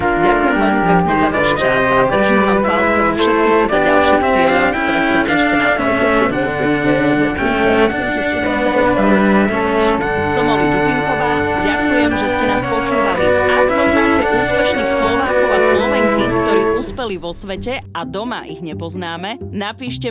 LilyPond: <<
  \new Staff \with { instrumentName = "trumpet" } { \time 4/4 \tempo 4 = 114 ais'2 c''8 d''8 dis''4 | d''4 e''4 c''4 d''4 | e''8 f''8 g''4 f''4 e''4 | fis''2 g''4 fis''4~ |
fis''4 e''2 fis''4~ | fis''2. g''4 | fis''8 e''8 d''4 e''4 fis''4~ | fis''4 d''4 e''8. d''16 cis''4 | }
  \new Staff \with { instrumentName = "flute" } { \time 4/4 f'4 g'4. b'8 c''4 | b'2 a'4 g'4~ | g'4 a'2.~ | a'1 |
b'2 a'2~ | a'2. b'4 | cis''4 b'4. a'4 b'8 | cis''4 b'2 a'4 | }
  \new Staff \with { instrumentName = "cello" } { \time 4/4 d'2 dis'8 f'8 g'4~ | g'4 e'2 d'4 | c'8 d'8 e'4 d'4 cis'4 | d'2 a4 d'4~ |
d'2 cis'4 d'4~ | d'1 | cis'4 fis'4 e'4 d'4 | cis'4 fis'4 e'2 | }
  \new Staff \with { instrumentName = "cello" } { \time 4/4 ais8 a8 g8 f8 dis8 d8 c4 | g4 gis4 a4 b4 | c'4 cis'4 d'4 a4 | d2 cis'4 d'4 |
b4 g4 a4 d4~ | d2 d'4 b4 | ais4 b4 cis'4 d'4 | ais4 b8 a8 gis4 a4 | }
>>